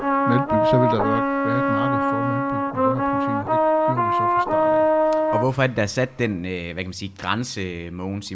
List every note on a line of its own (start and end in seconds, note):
0.00 0.47 C#4
0.47 0.97 D#4
1.01 2.74 C#4
2.74 2.95 C4
2.95 3.45 C#4
3.47 3.96 D#4
3.96 4.46 F4
4.48 5.47 D#4